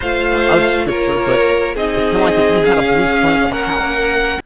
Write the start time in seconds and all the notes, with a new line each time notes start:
0.00 A3 F4 C5 F5
0.86 A#3 A#4 C#5
1.74 C4 D#4 G#4 D#5
2.64 C#4 F5
3.49 A#3 A#4 F#5